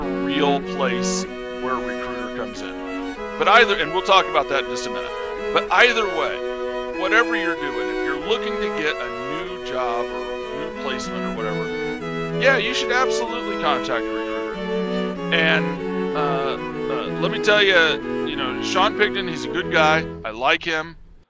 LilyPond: <<
  \new Staff \with { instrumentName = "violin" } { \time 4/4 \tempo 4 = 95 fis'4 cis''4 dis''2~ | dis''8 e''16 fis''16 e''2 dis''4~ | dis''8 e''8 fis''4 dis''4 gis''4 | fis''4 e''2 dis''4~ |
dis''4 e''4 fis''4 e''8 d''8 | cis''8 d''8 e''4 cis''4 d''4 | cis''8 b'8 a'4~ a'16 b'16 a'8 gis'4 | a'8 gis'8 fis'2 e'4 | }
  \new Staff \with { instrumentName = "violin" } { \time 4/4 cis'4 fis'2.~ | fis'4 b'4 cis''4 b'4~ | b'4 cis''4 b'2~ | b'2 cis''4 b'4~ |
b'2 a'4 gis'4 | a'4 b'4 a'2 | gis'4 fis'2 e'4~ | e'2~ e'8 dis'8 b4 | }
  \new Staff \with { instrumentName = "viola" } { \time 4/4 ais8 gis8 ais4 b2 | cis'4 gis'4 fis'2 | gis'4 fis'2 e'4 | fis'4 gis'4 fis'2~ |
fis'4 b2. | fis'4 e'2 a8 b8 | cis'2 b2 | a8 b8 cis'4 b8. a16 gis4 | }
  \new Staff \with { instrumentName = "cello" } { \time 4/4 fis8 f8 fis4 b2 | ais4 gis4 ais4 b4 | ais8 gis8 ais4 b4 e'4 | dis'4 gis4 ais4 b4~ |
b8 a8 gis8 fis8 e8 dis8 e4 | a4 gis4 a4 fis4 | f4 fis8 e8 dis4 e8 dis8 | cis8 b,8 a,4 b,4 e,4 | }
>>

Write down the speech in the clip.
real place where recruiter comes in. But either and we'll talk about that in just a minute. But either way, whatever you're doing, if you're looking to get a new job or new placement or whatever, yeah, you should absolutely contact a recruiter. And uh, uh, let me tell you, you know, Sean Pigden, he's a good guy. I like him.